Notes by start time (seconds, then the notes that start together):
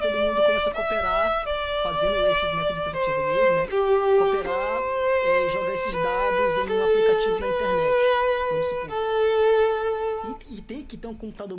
0.00 D5
0.73 E5
1.45 D5
2.93 C5
3.70 G4
4.46 C5
5.92 B4
6.68 A4
7.40 B4
8.88 A4